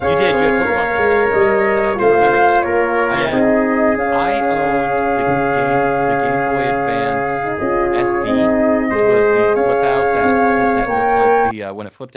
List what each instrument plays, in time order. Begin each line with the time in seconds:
0.00 tuba C#4, horn G#4, trumpet C#5, flute F5
0.32 tuba C4
0.64 tuba A#3, horn A#4
0.97 tuba G#3
1.30 tuba G3, flute D#5
1.95 tuba A3, horn F4, trumpet C5, flute F5
2.61 tuba A#3, trumpet A#4, flute C#5
3.30 tuba C4, horn D#4, trumpet G#4, flute D#5
3.95 horn C#4, tuba C#4, flute F5
5.26 tuba C#3
7.43 horn D#4
7.56 tuba C#4, horn F4, flute D#5
7.93 flute C#5
8.24 tuba C4, horn D#4, flute D#5
8.90 tuba G#3, horn G#4, trumpet C5
9.55 tuba C#4, trumpet C#5, flute F5
10.22 tuba C4
10.85 tuba A#3, horn A#4, flute G5